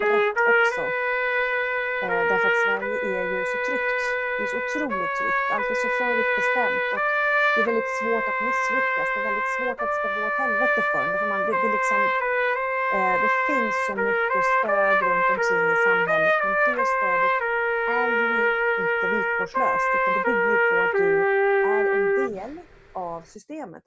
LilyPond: \new Staff \with { instrumentName = "trumpet" } { \time 4/4 \tempo 4 = 86 gis'8 ais'8 b'2 ais'4 | b'2. cis''4 | b'2 d''4 c''4~ | c''2 d''2~ |
d''8 c''4 b'8 c''2 | ais'8 c''8 d''8 c''8 ais'4 dis''8 d''8 | c''4 ais'2. | c''4 ais'4 g'2 | }